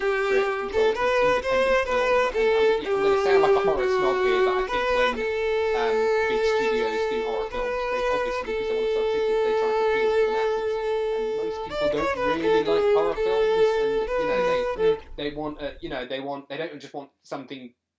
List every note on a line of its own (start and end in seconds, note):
0.00 0.69 G4
0.72 0.95 A4
0.95 1.41 B4
1.42 1.85 C5
1.85 2.32 B4
2.33 2.80 A4
2.84 3.77 G4
3.77 4.67 F#4
4.67 5.14 B4
5.15 7.50 A4
7.50 8.44 B4
8.45 11.69 A4
11.69 11.93 D5
11.97 12.16 C#5
12.16 12.39 B4
12.42 12.65 A4
12.65 13.12 G#4
13.15 14.07 A4
14.07 14.76 B4
14.76 14.99 A4